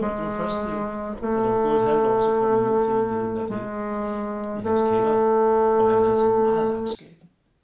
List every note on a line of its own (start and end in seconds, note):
0.00 1.15 G#3
1.21 3.48 A3
3.48 4.63 G#3
4.63 6.93 A3